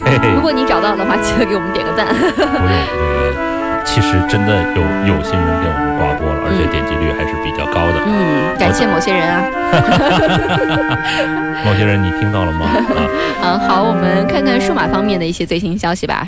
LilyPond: <<
  \new Staff \with { instrumentName = "flute" } { \time 4/4 \tempo 4 = 126 a'4 cis''4 e''4 cis''4~ | cis''4 fis''4 d''4 e''4 | fis''2 e''2 | fis''4 e''2 a''4~ |
a''2 g''2 | f''4 g''2.~ | g''2 ais''4 dis''4 | f''4 d''2 dis''4 | }
  \new Staff \with { instrumentName = "trumpet" } { \time 4/4 e'4 a'4 b'4 a'4~ | a'4 cis''4 b'4. a'8~ | a'4 b'2 a'4~ | a'8 b'8 cis''2. |
d''4 dis''4 d''4 c''4~ | c''8 ais'2.~ ais'8~ | ais'2. c''4~ | c''8 ais'8 gis'4 g'2 | }
  \new Staff \with { instrumentName = "clarinet" } { \time 4/4 cis'4 e'2.~ | e'4 cis'4 fis'4 e'4 | d'2. cis'4 | d'4 e'2. |
f'4 fis'4 d'4 dis'4 | f'4 dis'2.~ | dis'2~ dis'8 f'8 g'4 | c'2~ c'8 b8 c'4 | }
  \new Staff \with { instrumentName = "cello" } { \time 4/4 a,4 a4 gis4 a4~ | a4 ais4 b4 cis'4 | d'4 b4 g4 a4 | d4 a2. |
d'4 c'4 b4 c'4 | d'4 dis'2 dis4~ | dis4 dis'4. d'8 c'8 ais8 | gis8 g8 f4 g4 c4 | }
>>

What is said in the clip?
对，如果你找到的话，记得给我们点个赞。不用这个，其实真的有有心人给我们挂播了，而且嗯点击率还是比较高的啊。嗯，感谢某些人啊。某些人你听到了吗？啊，啊，好，我们看看数码方面的一些最新消息吧。